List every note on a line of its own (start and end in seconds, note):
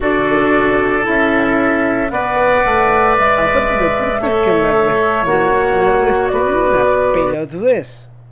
0.00 1.06 D4
0.00 1.02 F#4
0.00 2.12 A4
0.00 1.07 D5
1.02 2.10 C#4
1.02 2.08 E4
1.02 2.10 E5
2.10 2.63 B3
2.10 4.20 B4
2.10 4.21 D5
2.10 3.15 F#5
2.65 3.17 A3
3.17 4.19 G#3
3.17 5.26 E5
4.19 5.25 A3
4.19 5.26 A4
4.19 6.32 C#5
5.25 6.30 A#3
5.25 7.34 F#4
5.25 6.27 F#5
6.27 7.34 B3
6.27 7.34 B4
6.27 7.32 D5